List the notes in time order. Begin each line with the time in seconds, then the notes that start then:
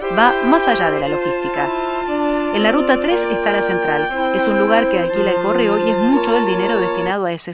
0.00 E4 G4 C5 G5
1.05 F4 A5
1.53 E4
2.07 D4 D5
2.55 C4
3.07 A#3 G5
4.08 C4 E4 C5
5.08 F3 F4 A5
6.11 A#3 C#5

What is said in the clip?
va más allá de la logística. En la Ruta 3 está la central. Es un lugar que alquila el correo y es mucho el dinero destinado a ese